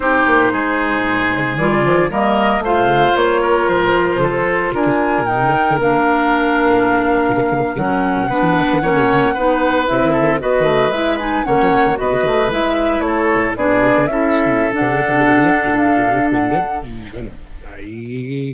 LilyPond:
<<
  \new Staff \with { instrumentName = "flute" } { \time 4/4 \tempo 4 = 114 c''2. d''4 | dis''4 f''4 cis''4 c''4~ | c''4 gis''4 g''4 f''4~ | f''2~ f''8. fis''4~ fis''16~ |
fis''2~ fis''8. e''4 dis''16~ | dis''8. e''8 gis''8 fis''4 dis''4 e''16~ | e''8. cis''4 d''4 e''4~ e''16 | fis''2 f''4 fis''4 | }
  \new Staff \with { instrumentName = "oboe" } { \time 4/4 g'4 gis'2. | ais'4 c''4. ais'4. | a'4 ais'2.~ | ais'2.~ ais'8. b'16~ |
b'8. cis''4 b'4. a'8 b'16~ | b'4.~ b'16 cis''4 b'4~ b'16~ | b'8. a'4 gis'4 a'4~ a'16~ | a'1 | }
  \new Staff \with { instrumentName = "clarinet" } { \time 4/4 dis'2. f'4 | ais4 f'2.~ | f'2 dis'4 d'4~ | d'2~ d'8. cis'4 d'16~ |
d'8. cis'4 dis'4 e'4 fis'16~ | fis'8. e'8 dis'8 cis'4 fis'4 e'16~ | e'4.~ e'16 d'4 e'4~ e'16 | d'1 | }
  \new Staff \with { instrumentName = "bassoon" } { \time 4/4 c'8 ais8 gis2 g8 f8 | g4 a4 ais4 f4~ | f4 d'4 dis'4 ais4~ | ais2~ ais8. fis4 b16~ |
b8. ais4 b4 c'4 b16~ | b16 a8 gis4 ais4 b8 a8 gis16~ | gis8. a4 b4 cis'4~ cis'16 | d'1 | }
>>